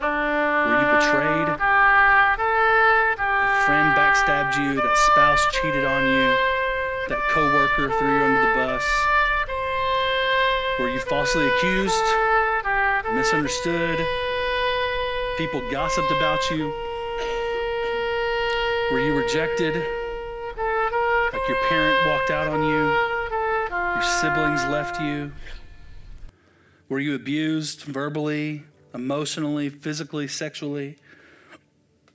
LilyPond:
\new Staff \with { instrumentName = "oboe" } { \time 4/4 \tempo 4 = 76 d'2 g'4 a'4 | g'2 d''4 c''4~ | c''4 d''4 a'4 d''4 | c''2 b'4 a'4 |
g'8 a'8 b'2. | c''4 ais'2.~ | ais'2 a'8 ais'8 c''4~ | c''8 ais'4 a'8 f'2 | }